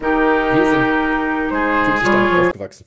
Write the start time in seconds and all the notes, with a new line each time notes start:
0.00 D#3 D#4 G4 A#4
1.49 G#3 G#4 C5
2.01 G3 F4 C#5
2.30 F3